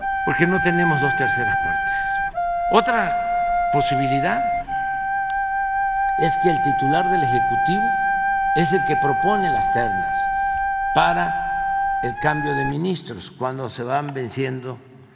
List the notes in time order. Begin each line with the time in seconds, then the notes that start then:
0.00 G5
2.33 F5
4.66 G5
12.14 G#5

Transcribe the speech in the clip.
porque no tenemos dos terceras partes. Otra posibilidad es que el titular del Ejecutivo es el que propone las ternas para el cambio de ministros cuando se van venciendo